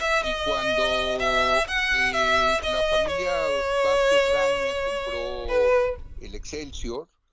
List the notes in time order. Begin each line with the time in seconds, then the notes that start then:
0.00 E5
0.23 D#5
1.19 E5
1.67 F#5
2.13 E5
2.63 D#5
3.07 C#5
5.48 B4